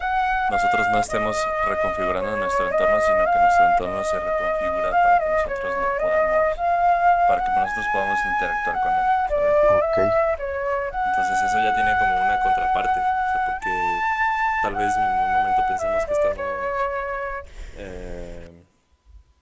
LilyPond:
\new Staff \with { instrumentName = "flute" } { \time 4/4 \tempo 4 = 110 fis''4 f''4 dis''2 | cis''4 dis''4 f''4 dis''4~ | dis''4 f''8 dis''8 cis''4 dis''4 | f''4. fis''8 gis''2 |
fis''4 d''4 e''4 cis''4 | fis''1~ | fis''4 a''2 fis''4~ | fis''4 e''8 d''8 cis''2 | }